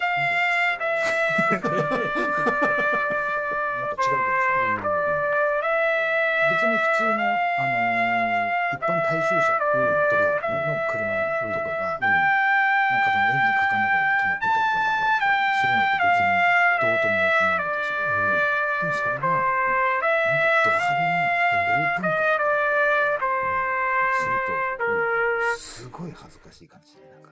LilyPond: \new Staff \with { instrumentName = "trumpet" } { \time 4/4 \tempo 4 = 75 f''4 e''4 d''2~ | d''4 c''4 d''4 e''4~ | e''4 f''2 e''4 | d''4 e''2 g''4~ |
g''2 a''4 g''4 | f''4 e''4 d''2 | c''4 e''4 f''4. dis''8 | d''4 c''2 ais'4 | }